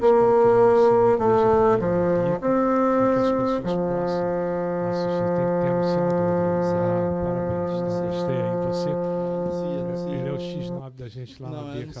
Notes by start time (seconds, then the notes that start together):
0.00 A#3
1.18 A3
1.79 F3
2.40 C4
3.63 F3